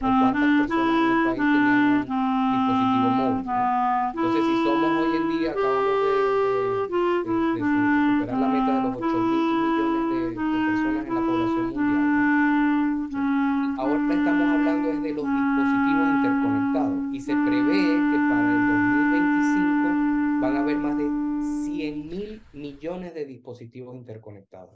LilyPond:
\new Staff \with { instrumentName = "clarinet" } { \time 4/4 \tempo 4 = 87 c'8 d'8 e'4 d'4 c'4~ | c'4 b4 e'2 | g'2 f'8 e'8 d'4 | c'4 e'2 dis'4 |
e'4 d'2 cis'4 | d'2 cis'2~ | cis'4 d'2.~ | d'1 | }